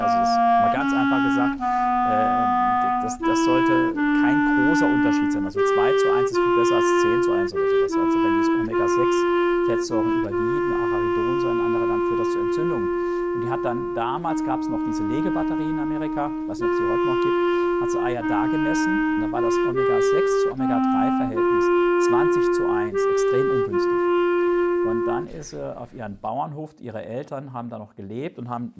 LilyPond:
\new Staff \with { instrumentName = "clarinet" } { \time 4/4 \tempo 4 = 76 ais4 cis'4 b2 | e'4 d'2 g'4 | f'4. g'8 e'4 f'4~ | f'8 e'8 f'2.~ |
f'2 dis'2~ | dis'4 f'2 dis'4~ | dis'8 f'8 g'4 c'4 f'4~ | f'4 g'4 f'2 | }